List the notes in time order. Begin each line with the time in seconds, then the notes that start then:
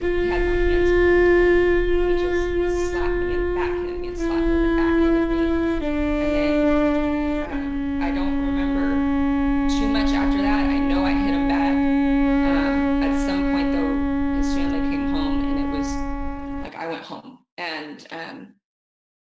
0.02 F4
4.17 E4
5.80 D4
7.50 C#4